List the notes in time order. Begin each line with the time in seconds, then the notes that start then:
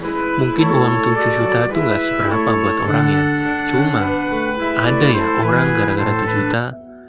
0.00 G#3 E4 B4
0.56 A3 A4 C#5
1.12 G#3 F#4 D5
1.43 F#3
1.68 G#3 E4 B4 E5
2.29 A3 A4 C#5
2.86 D3 D4 F#5
3.44 D4
3.72 C#4
3.99 B3 B4
4.30 A3
4.55 G#3 E4 E5
4.85 A3 D5
5.13 A4 C5
5.42 E3 G#4 B4
5.97 A2 A4 C5
6.26 D4 B4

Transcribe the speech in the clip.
Mungkin uang 7 juta itu nggak seberapa buat orang ya. Cuma ada ya orang gara-gara 7 juta